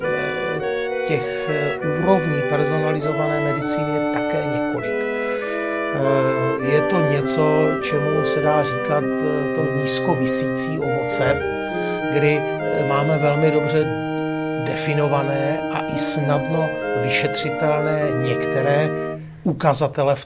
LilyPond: <<
  \new Staff \with { instrumentName = "trumpet" } { \time 4/4 \tempo 4 = 100 d''4 fis''4. e''8 d''4~ | d''4 e''4 fis''2 | e''4 d''4 c''4 d''4 | e''4 d''2 dis''4~ |
dis''2 f''4 g''4~ | g''4 f''2 g''4~ | g''1 | f''2 dis''2 | }
  \new Staff \with { instrumentName = "clarinet" } { \time 4/4 b'4 cis''8 b'8 cis''4 b'4~ | b'4 a'2. | b'2 a'4 g'4~ | g'1~ |
g'2 ais'4. gis'8 | ais'8 g'8 c''4 ais'2~ | ais'2. c''4~ | c''4 ais'8 gis'8 g'2 | }
  \new Staff \with { instrumentName = "horn" } { \time 4/4 fis'1 | g'4 e'4 d'2 | b4 e'2 d'4 | c'4 b8 c'8 d'8 b8 c'4~ |
c'2 d'4 dis'4~ | dis'2 d'4 dis'4~ | dis'1~ | dis'4 d'4 ais2 | }
  \new Staff \with { instrumentName = "tuba" } { \time 4/4 b4 ais2 b4~ | b4 cis'4 d'2 | gis2 a4 b4 | c'4 g8 a8 b8 g8 c'4 |
c4 c'4 ais8 gis8 g8 f8 | dis4 gis4 ais4 dis4~ | dis2 dis'8 d'8 c'8 ais8 | gis4 ais4 dis2 | }
>>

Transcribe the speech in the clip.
eh, těch úrovní personalizované medicíny je také několik. Je to něco, čemu se dá říkat to nízkovisící ovoce, kdy eh, máme velmi dobře definované a i snadno vyšetřitelné některé ukazatele v